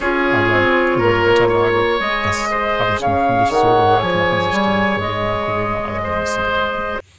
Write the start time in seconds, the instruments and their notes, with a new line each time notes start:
0.00 bassoon C#4, clarinet F4, oboe G#4, flute C#5
0.52 bassoon C4
0.97 bassoon A#3, oboe A#4
1.48 oboe C#5
1.99 bassoon G#3, clarinet G#4, flute D#5
2.50 oboe C5
2.98 bassoon C#3, oboe C#5, flute F5
3.49 bassoon D#3, flute F#5
3.99 bassoon F3, flute G#5
4.51 bassoon G3
4.99 bassoon G#3, flute D#5
6.03 oboe C5